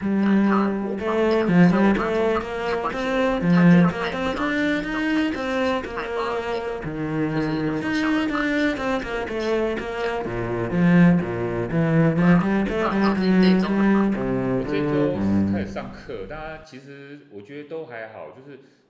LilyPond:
\new Staff \with { instrumentName = "cello" } { \time 4/4 \tempo 4 = 123 g2 a4 f8 g8 | a4 ais4 c'4 f4 | ais8 c'8 d'4 dis'4 c'4 | ais2 dis2 |
dis'4 d'4 c'8 ais8 a4 | ais4 ais,4 f4 ais,4 | e4 f8 g8 a8 g8 fis4 | g4 c4 d4 g,4 | }